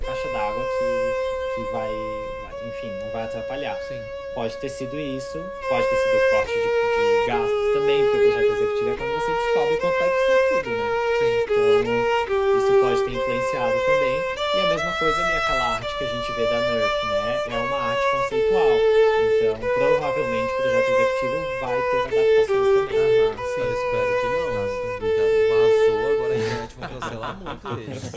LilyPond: \new Staff \with { instrumentName = "violin" } { \time 4/4 \tempo 4 = 72 c''2. cis''4~ | cis''2~ cis''8. c''4 ais'16~ | ais'8. gis'2 ais'4 c''16~ | c''8. ais'4 gis'8 ais'8 g'4 c''16~ |
c''4~ c''16 d''8 e''4~ e''16 d''4~ | d''4 cis''4 a'4. b'8 | c''2 b'8 a'8 g'8 a'8 | b'2 a'2 | }